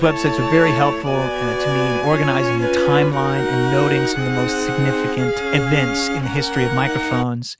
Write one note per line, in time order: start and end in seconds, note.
0.00 1.03 A3
0.00 1.03 E4
0.00 1.03 C#5
0.00 1.06 A5
1.03 2.06 B3
1.03 2.10 F#4
1.03 2.06 D5
1.03 3.12 G#5
2.07 3.11 C#4
2.07 3.11 F4
2.07 2.60 C#5
2.60 3.11 B4
3.11 4.14 D#4
3.11 4.14 F#4
3.11 4.14 A#4
3.11 5.18 F#5
4.14 5.17 C4
4.14 5.18 D#4
4.14 6.21 G#4
5.17 6.20 C#4
5.17 6.73 C#4
5.17 6.21 F5
6.20 7.23 A#3
6.20 7.23 A#4
6.20 7.23 F#5
6.74 7.23 D#4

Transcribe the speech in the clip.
websites were very helpful uh, to me in organizing the timeline and noting some of the most significant events in the history of microphones.